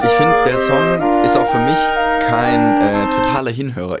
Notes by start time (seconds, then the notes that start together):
0.00 A#3 A#4 D5 F5
0.26 G#4
0.49 C4 G4 C5 D#5
0.98 D4 F4 A#4 F5
1.47 D#4 G5
1.95 F5
2.42 D4 G5
2.90 C4 D#4 C5 A5